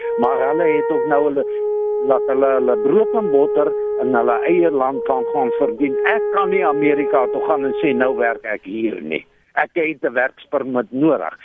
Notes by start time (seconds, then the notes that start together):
0.00 A#4
1.36 G#4
4.92 A#4
5.77 G#4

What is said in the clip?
maar hulle het ook nou hulle laat hulle hulle brood en botter in hulle eie land kan gaan verdien. Ek kan nie Amerika toe gaan en sê nou werk ek hier nie ek het 'n werkspermit nodig.